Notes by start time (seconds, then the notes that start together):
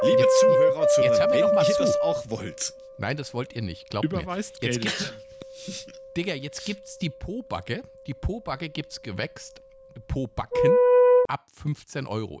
0.00 C5
0.78 D5
2.27 C5
10.51 B4